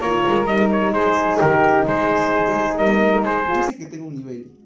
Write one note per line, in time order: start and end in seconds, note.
0.00 0.24 A#3
0.00 0.47 F4
0.00 0.92 A#4
0.00 0.46 C#5
0.27 0.46 G#3
0.46 0.92 G3
0.46 3.47 D#4
0.46 0.69 D#5
0.71 0.93 C#5
0.92 1.38 G#3
0.92 1.38 G#4
0.92 1.39 C5
1.38 1.86 D#3
1.38 1.85 G4
1.38 1.87 A#4
1.86 2.78 G#3
1.86 2.78 G#4
1.86 2.77 C5
2.77 3.22 G3
2.77 3.23 A#4
2.77 3.23 D#5
3.22 3.68 G#3
3.22 3.70 G#4
3.22 3.70 C5
3.47 3.70 F4